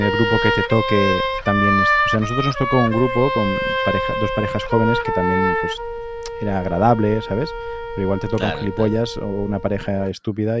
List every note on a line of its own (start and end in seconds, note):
0.00 0.69 A#4
0.69 1.41 C5
1.45 2.17 D5
2.20 2.54 D#5
2.54 2.90 C#5
2.90 4.69 C5
4.69 5.04 A#4
5.04 5.76 A4
5.76 10.09 A#4